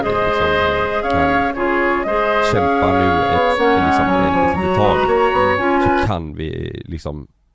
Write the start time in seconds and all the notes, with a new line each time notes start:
0.00 G#3 G#4 C5 D#5
1.02 C#4 C#5 F5
1.53 C#3 F4 G#4 C#5
2.03 G#3 G#4 C5 D#5
2.54 C#4 C#5 F5
3.32 B3
3.57 A#3 C#4 F#5
3.79 G#3
4.06 F#3 G#5
4.32 F3
4.55 F#3 F#4 A#5
4.81 G#3 B4
5.06 A#3 C#5
5.32 B3
5.57 C#4 F4 G#5
5.80 B4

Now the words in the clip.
liksom eh, kan kämpa nu ett, liksom ett, ett litet tag Mm. så kan vi liksom